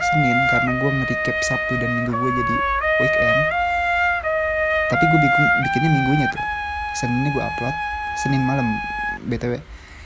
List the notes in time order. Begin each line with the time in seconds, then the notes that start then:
0.00 F5
0.67 D#5
2.12 C#5
2.80 D#5
3.50 F5
4.23 D#5
4.93 F5
5.62 G5
6.35 G#5